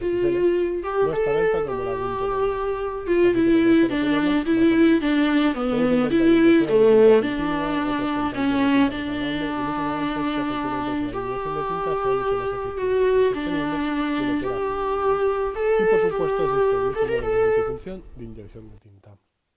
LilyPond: \new Staff \with { instrumentName = "viola" } { \time 4/4 \tempo 4 = 108 f'4. g'8 a'4 g'4~ | g'4. f'8 e'4 d'4 | e'4 d'4 b4 e'4 | a4 d'2 cis'4 |
d'1 | g'2. fis'4 | d'2 g'2 | a'4 g'4. a'16 ais'16 a'4 | }